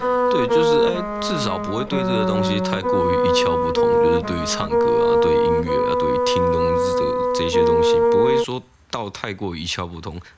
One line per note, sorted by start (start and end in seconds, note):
0.00 0.47 B3
0.48 0.92 A#3
0.92 1.86 G#3
1.90 2.81 F#3
2.81 3.73 B3
3.73 4.20 A#3
4.22 4.69 G#3
4.69 5.62 A#3
5.65 7.51 B3
7.51 8.44 A#3